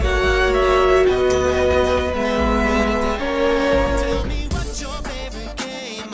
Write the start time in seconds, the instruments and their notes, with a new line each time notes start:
0.00 cello A#3, viola F#4, violin C#5 F#5
0.53 violin E5
1.08 cello B3, violin B4 D#5
2.11 cello G#3, viola B3, violin E5
3.18 cello A#3, viola C#4, violin A#4 C#5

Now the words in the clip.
go up and down and round for round and pound for pound. I'll put it down. Tell me what's your favorite game?